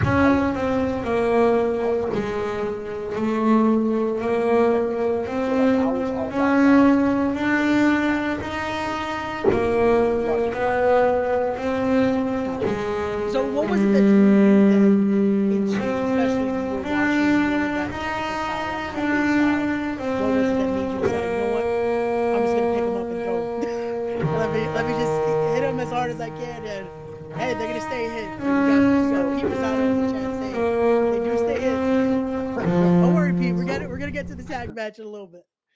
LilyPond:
\new Staff \with { instrumentName = "double bass" } { \time 4/4 \tempo 4 = 57 cis'8 c'8 ais4 gis4 a4 | ais4 c'4 cis'4 d'4 | dis'4 ais4 b4 c'4 | gis4 g2 c'4 |
d'4 dis'4 d'4 c'4 | ais2. dis4~ | dis2 dis'4 cis'4 | c'4 ais4 c'4 f4 | }